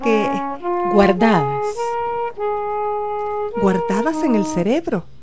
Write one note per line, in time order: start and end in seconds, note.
0.00 0.58 C#4
0.60 1.15 F4
1.15 1.74 G#4
1.74 2.32 A#4
2.36 3.51 G#4
3.51 4.08 A#4
4.08 4.65 D#4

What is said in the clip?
que Guardadas. guardadas en el cerebro,